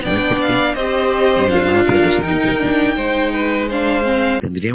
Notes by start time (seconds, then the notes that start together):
0.00 B3 D4 D5 G5
0.41 F5
0.74 C4 G4 C5 D#5
1.49 D4 F4 F5
1.85 A#4
2.21 D#4 G5
2.58 D4
2.95 G#3 D#4 C5
3.33 B4
3.68 D4 C5 F5
4.03 C4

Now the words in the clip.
saber por qué, le llamaba poderosamente la atención. Tendría